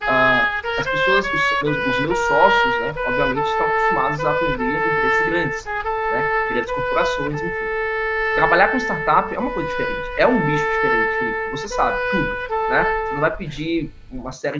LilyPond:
\new Staff \with { instrumentName = "oboe" } { \time 4/4 \tempo 4 = 144 gis'4. ais'8 c''4 cis''4 | b'4 ais'2 b'4 | a'2 b'4 a'4~ | a'4. gis'8 a'2 |
b'4. a'2~ a'8~ | a'2~ a'8 b'4.~ | b'8 a'2.~ a'8 | b'2 a'2 | }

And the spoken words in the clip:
Uh, as pessoas, os meus, os meus sócios, né, obviamente, estão acostumados a atender empresas grandes né? Grandes corporações, enfim. Trabalhar com startup é uma coisa diferente. É um bicho diferente, Felipe. Você sabe tudo, né? Você não vai pedir uma série